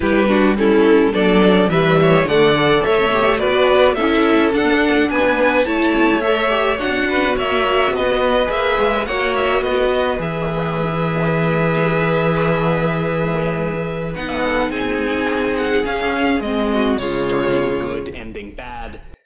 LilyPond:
<<
  \new Staff \with { instrumentName = "violin" } { \time 4/4 \tempo 4 = 106 b'4 a'4 d''4 e''4 | fis''4 e''4 d''4 e''4 | fis''4 gis''4 a''4 e''4 | fis''4 e''4 dis''4 e''4 |
fis''8 e''8 dis''4 e''2~ | e''1~ | e''4 fis''4 gis''4. fis''8 | f''4 dis''4 cis''2 | }
  \new Staff \with { instrumentName = "violin" } { \time 4/4 g'8 fis'8 e'4 a'4 b'8 cis''8 | d''4 cis''4 b'4 a'4~ | a'4 b'4 cis''2~ | cis''8 b'8 cis''4 b'2 |
cis''4 b'2.~ | b'1~ | b'4. a'8 gis'2~ | gis'4. fis'8 f'2 | }
  \new Staff \with { instrumentName = "viola" } { \time 4/4 e'8 d'8 cis'4 d'4 g4 | a8 a'4 g'8 fis'4 e'4 | d'2 e'4 a'8 g'8 | fis'2. gis'4 |
fis'2 gis'2~ | gis'1~ | gis'4 dis'2. | cis'4 c'4 gis2 | }
  \new Staff \with { instrumentName = "cello" } { \time 4/4 g2 fis4 e4 | d4 a4 b4 cis'4 | d'4 b4 a2 | d'4 ais4 b4 ais8 gis8 |
ais4 b4 e2~ | e1~ | e4 b4 c'2 | cis'4 gis4 cis2 | }
>>